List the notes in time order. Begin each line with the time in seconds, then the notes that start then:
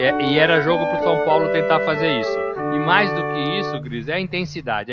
0.00 D4 F#4 A4 F#5
0.33 C#4 E4
0.66 B3 D4 D5 G5
1.00 A3 F#5
1.28 G3 B4 E5
1.92 A3 A4 C#5
2.24 G4
2.53 D3 F#4 A4 D5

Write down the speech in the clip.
É, e era jogo para o São Paulo tentar fazer isso. E mais do que isso, Gris, é a intensidade.